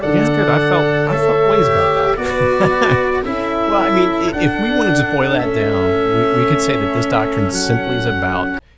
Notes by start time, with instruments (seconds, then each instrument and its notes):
0.00 tuba D3, cello A4, horn D5, oboe F#5
1.07 horn C#5, oboe E5
1.14 tuba A3
1.62 cello G4
2.16 tuba B3, cello F#4, horn B4, oboe D5
3.23 tuba C#4, cello E4, horn A4, oboe E5
4.32 tuba D4, cello D4, oboe F#5
5.38 tuba A3, cello C#4, oboe E5
7.51 tuba F#3, oboe F#5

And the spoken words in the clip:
Yeah. That's good. I felt I felt ways about that. Well, I mean, if we wanted to boil that down, we, we could say that this doctrine simply is about